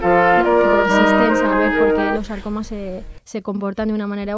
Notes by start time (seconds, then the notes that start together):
0.00 F3 F4 A4 F5
0.43 A#3 A#4 D5
0.64 G#3
0.86 G3 D#4 D#5
1.27 G#3 C5
1.49 G#4
1.72 D#3 A#4
1.96 G4